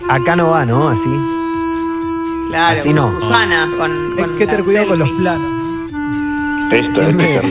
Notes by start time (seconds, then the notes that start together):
0.00 F4
0.70 E4
2.83 F4
4.82 E4
5.89 D4